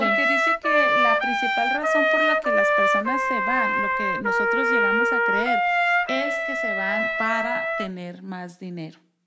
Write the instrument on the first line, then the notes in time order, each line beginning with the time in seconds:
trumpet
0.00 E5
0.63 D5
1.20 G5
1.82 D#5
2.44 D5
3.05 C5
4.24 A#4
5.45 F5
6.07 E5